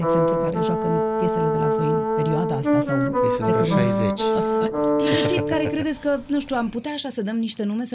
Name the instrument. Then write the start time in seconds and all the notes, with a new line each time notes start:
bassoon
0.00 E3
0.53 A3
2.63 D4
2.85 C#4
3.12 B3
3.40 A3
3.69 G3
4.17 A3
4.72 D3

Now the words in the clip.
exemplu, care joacă în piesele de la voi în perioada asta sau în Păi sunt de vreo curând? 60. Dintre cei care credeți că, nu știu, am putea așa să dăm niște nume să